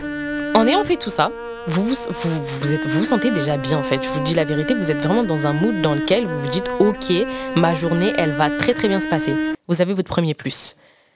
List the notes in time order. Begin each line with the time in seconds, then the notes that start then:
0.00 D4
0.89 A#3
2.60 D#4
3.06 D4
3.47 C4
4.36 D4
5.23 D#4
6.09 B3
6.94 C4
7.83 D4
8.72 D#4